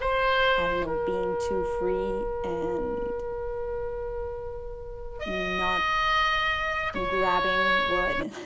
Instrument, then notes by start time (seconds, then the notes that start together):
oboe
0.00 C5
0.86 A#4
5.19 D#5
6.94 C#5